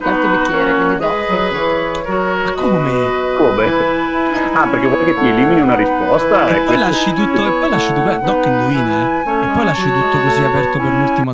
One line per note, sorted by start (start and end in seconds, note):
0.00 0.51 B3
0.00 0.51 D#4
0.00 1.01 F#4
0.00 0.50 B4
0.51 0.99 A#3
0.51 0.99 C#4
0.51 0.99 C#5
0.99 1.25 G#3
0.99 2.01 G#4
0.99 2.04 B4
0.99 1.50 D#5
1.28 1.54 F#3
1.52 2.05 E3
1.52 2.55 C#5
2.04 2.56 F#3
2.04 3.56 F#4
2.04 2.55 A#4
2.55 3.57 B2
2.55 4.63 B4
2.55 3.57 D#5
3.56 4.08 E3
3.56 5.61 E4
3.56 5.13 G#5
4.12 4.33 E4
4.33 4.58 D#4
4.63 4.87 C#4
4.63 5.65 C#5
4.87 5.13 B3
5.14 5.64 A3
5.14 6.13 F#5
5.62 6.15 B3
5.62 6.14 D#4
5.62 7.16 B4
6.13 6.63 E3
6.13 8.20 E4
6.13 7.67 G#5
6.63 6.89 E4
6.92 7.17 D#4
7.16 7.42 C#4
7.16 8.19 C#5
7.42 7.68 B3
7.70 8.21 A3
7.70 8.71 F#5
8.20 8.72 B3
8.20 8.72 D#4
8.20 9.25 B4
8.71 9.24 E3
8.71 9.23 E4
8.71 9.73 G#5
9.24 9.46 A3
9.24 9.75 C#4
9.24 11.24 C#5
9.46 9.72 G#3
9.73 9.99 F#3
9.73 10.75 F#4
9.73 10.76 A5
9.99 10.24 G#3
10.24 10.50 A3
10.52 10.77 B3
10.75 11.24 C#4
10.75 11.24 E4
10.75 11.24 G#5